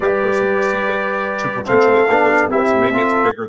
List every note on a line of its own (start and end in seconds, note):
0.00 1.64 G3
0.00 1.65 G4
0.00 1.67 B4
0.00 1.66 D5
1.65 2.08 A3
1.65 2.07 C4
1.65 2.50 A4
1.65 2.50 F5
2.08 2.47 B3
2.08 2.50 D4
2.47 3.30 C4
2.47 2.91 E4
2.47 2.92 G4
2.47 3.31 E5
2.93 3.31 F4
2.93 3.31 A4